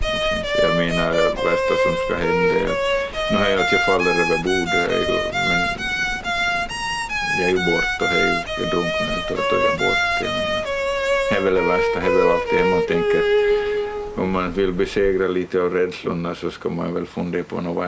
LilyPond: \new Staff \with { instrumentName = "violin" } { \time 4/4 \tempo 4 = 135 dis''4 d''4 dis''8 d''8 c''4~ | c''4 ais'4 cis''4 dis''4 | f''4 gis''4 fis''8 f''8 dis''4 | f''4 fis''4 f''4 ais''4 |
gis''4 fis''4 f''4 dis''4~ | dis''4 cis''4 f''4 dis''4 | cis''2 ais'4 b'4 | ais'4 gis'2. | }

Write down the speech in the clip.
Inte finns det. Jag menar, värsta som ska hända är- Nu är ju att jag faller över bord, men jag är ju bort och jag, jag drunknar ju då, då är jag bort. Jag menar. Det är väl det värsta, det är väl alltid det man tänker. Om man vill besegra lite av rädslorna så ska man väl fundera på nå, vad